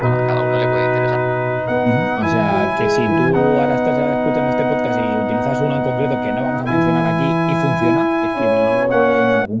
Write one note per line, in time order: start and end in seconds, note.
0.00 1.67 B2
0.00 2.20 D#4
0.00 1.64 F#4
0.00 1.67 B4
1.64 2.22 B3
1.64 8.31 B4
1.64 2.22 F#5
2.20 2.49 E3
2.20 3.31 E4
2.20 3.33 G#5
2.51 2.77 F#3
2.77 3.04 G#3
3.08 3.34 E3
3.33 6.67 B3
3.33 6.65 D#4
3.33 6.65 F#5
6.65 7.80 E3
6.65 8.87 E4
6.65 8.87 G#5
7.80 8.36 E4
8.34 8.91 C#4
8.34 9.45 C#5
8.90 9.45 A#3
8.90 9.45 C#4
8.90 9.45 F#5